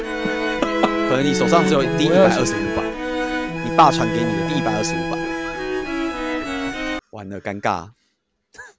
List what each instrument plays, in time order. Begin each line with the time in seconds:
0.00 cello A3, viola D#4, violin B4 F#5
0.60 cello G#3, viola E4, violin E5
1.18 cello F#3, viola D#4, violin A4 F#5
1.77 cello E3, viola E4, violin G#4 G#5
2.04 cello F#3, violin A4
2.35 cello G#3, violin B4
2.63 cello A3
2.93 cello B3, viola D#4, violin F#5
3.48 cello E3, viola E4
3.54 violin G#5
5.27 cello E4
5.55 cello D#4, viola F#4
5.85 cello C#4, viola E4, violin E5
6.11 cello B3, viola D#4
6.43 cello A#3, viola C#4, violin F#5
6.73 cello C4, viola D#4, violin D#5